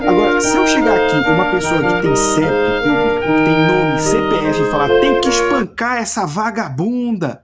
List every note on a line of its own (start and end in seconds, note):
0.00 0.41 D4
0.00 0.44 F4
0.00 0.82 A#4
0.00 0.40 F5
0.43 0.82 D#4
0.43 1.22 D#4
0.43 0.80 G5
0.80 1.22 A3
0.80 1.22 C5
0.80 1.61 F5
1.22 1.61 A#3
1.22 1.60 D4
1.22 2.43 A#4
1.60 1.81 D#3
1.60 1.80 D#4
1.60 1.82 G5
1.80 2.01 F3
1.80 2.00 D4
1.80 2.02 F5
2.01 2.41 G3
2.01 2.82 D#4
2.01 2.41 D#5
2.41 2.80 G#3
2.41 2.82 C5
2.41 3.20 F5
2.80 3.20 A#3
2.80 3.23 D4
2.80 4.43 A#4
3.20 4.04 D#3
3.20 4.82 D#4
3.20 4.01 G5
4.04 4.44 G3
4.04 4.44 D#5
4.44 4.84 G#3
4.44 4.86 G#4
4.44 5.23 C5
4.82 5.24 A3
4.82 5.62 F4
4.82 5.23 C5
5.23 5.64 A#3
5.23 5.63 A#4
5.23 5.64 C#5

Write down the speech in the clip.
Agora, se eu chegar aqui, uma pessoa que tem CEP público, tem nome, CPF e falar tem que espancar essa vagabunda.